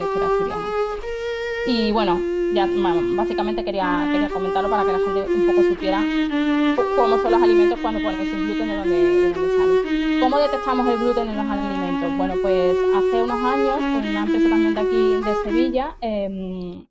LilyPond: \new Staff \with { instrumentName = "viola" } { \time 4/4 \tempo 4 = 122 g'4 gis'4 ais'2 | f'2.~ f'8. d'16~ | d'8. g'2 f'4 dis'16~ | dis'8. d'4 g'4 f'4 dis'16~ |
dis'2 f'4 fis'4 | dis'4 gis'2 cis'4~ | cis'4 fis'2 gis'4 | cis'8 dis'8 e'4 fis'4 gis'8 e'8 | }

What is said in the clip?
Lechera Asturiana. Y bueno, ya básicamente quería, quería comentarlo para que la gente un poco supiera cómo son los alimentos cuando pones sin gluten, de dónde, de dónde sale. ¿Cómo detectamos el gluten en los alimentos? Bueno, pues hace unos años una empresa también de aquí de Sevilla em,